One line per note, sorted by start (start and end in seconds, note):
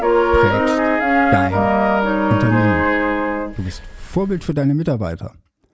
0.00 0.50 A#3
0.00 0.51 F4
0.00 0.76 A#4
0.00 0.50 C#5
0.50 1.00 C4
0.50 1.02 D#4
0.50 0.99 D#5
0.76 1.50 G#4
0.99 1.50 C#4
0.99 1.51 C#4
0.99 1.49 F5
1.50 2.50 G3
1.50 2.01 A#3
1.50 2.49 A#4
1.50 2.02 D#5
2.02 3.52 D#4
2.02 2.52 C#5
2.49 3.53 G#3
2.49 3.49 G#4
2.49 3.52 C5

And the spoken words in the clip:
prägst dein Unternehmen. Du bist Vorbild für deine Mitarbeiter.